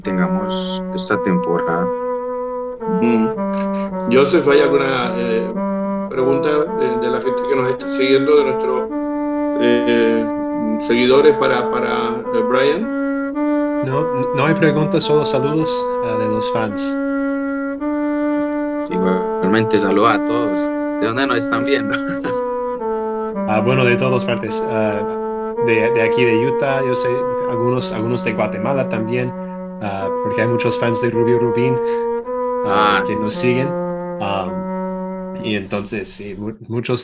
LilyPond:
\new Staff \with { instrumentName = "bassoon" } { \time 4/4 \tempo 4 = 54 fis4 b4. a8 g8 fis8 | e8 fis8 g8 e8 a8 b8 cis'8 a8 | d'2 a4 b8 cis'8 | d'8 b8 g8 a8 b4 cis'4 |
d'4 a4 d'4 cis'4 | b8 a8 g4 a4 ais4 | b4 fis2 b4 | ais4 b4 f4 fis4 | }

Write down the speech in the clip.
tengamos esta temporada. Mm. Joseph, ¿hay alguna eh, pregunta de, de, la gente que nos está siguiendo de nuestro eh, seguidores para, para eh, Brian? No, no hay preguntas, solo saludos uh, de los fans. Sí, igualmente, saludos a todos. ¿De dónde nos están viendo? Ah, bueno, de todas partes. Uh, de, de, aquí de Utah, yo sé, algunos, algunos de Guatemala también, uh, porque hay muchos fans de Rubio Rubín ah, que nos siguen. Um, y entonces, sí, muchos